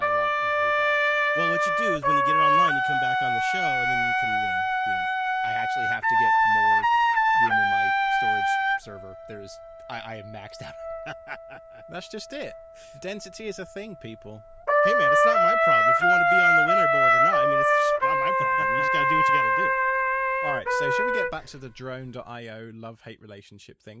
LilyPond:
\new Staff \with { instrumentName = "trumpet" } { \time 4/4 \tempo 4 = 90 d''2. cis''4 | fis''1~ | fis''4 a''4~ a''16 ais''8 a''8 g''8.~ | g''4~ g''16 e''2~ e''8.~ |
e''1~ | e''2 d''4 e''4 | f''4 e''4 d''4 c''4~ | c''2. b'4 | }